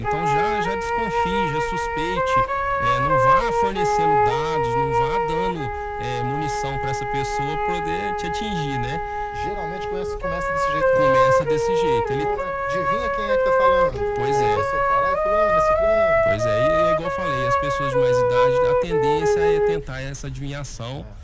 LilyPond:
\new Staff \with { instrumentName = "flute" } { \time 4/4 \tempo 4 = 97 gis'4 ais'2~ ais'8 c''8 | cis''4 c''8 ais'8 gis'4 ais'4~ | ais'4 gis'2.~ | gis'1~ |
gis'8 cis''4 c''4 ais'4 gis'8 | cis''4. c''4 gis'4 cis''8~ | cis''8 dis''4 e''4 dis''4 cis''8~ | cis''4 b'4. a'8 gis'4 | }